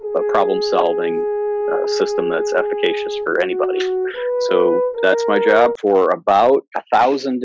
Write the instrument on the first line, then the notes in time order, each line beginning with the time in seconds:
horn
0.00 G#4
3.30 F#4
4.14 B4
4.94 A#4